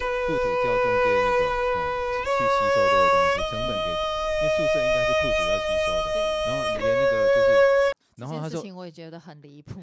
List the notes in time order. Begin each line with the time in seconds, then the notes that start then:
0.00 B4
2.25 C#5
3.38 D#5
6.80 C#5